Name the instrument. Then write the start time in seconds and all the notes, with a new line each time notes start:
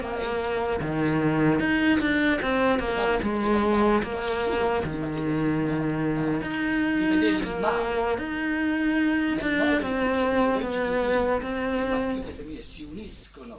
cello
0.00 A#3
0.80 D#3
1.59 D#4
1.99 D4
2.41 C4
2.79 A#3
3.22 G#3
4.03 A#3
4.84 D#3
6.41 D#4
7.43 A#3
8.17 D#4
9.41 D4
9.81 C4
10.61 B3
11.41 C4